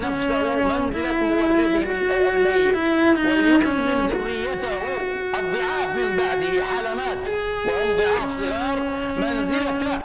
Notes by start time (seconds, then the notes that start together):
0.00 C#4
0.92 E4
1.84 F#4
2.73 E4
3.15 D#4
3.64 C#4
4.13 F#4
7.26 G#4
8.18 C#4